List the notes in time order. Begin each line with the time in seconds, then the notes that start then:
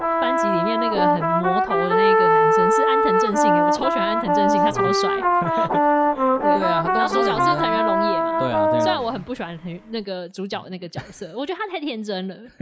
0.00 E4
0.95 D4
1.20 E4
1.43 F#4
1.69 G4
1.90 A4
3.32 D4
3.82 E4
4.26 D4
4.75 G4
5.22 F4
5.44 E4
5.72 D4
6.16 C4
6.41 D4
6.61 E4
6.86 F#4
7.11 G4
7.37 F4
7.57 E4
8.51 D#4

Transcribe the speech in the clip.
班级里面那个很魔头的那个男生是安藤正信哎，我超喜欢安藤正信，他超帅。对对啊然后主角是藤原龙也嘛。对啊。虽然我很不喜欢藤那个主角那个角色，我觉得他太天真了。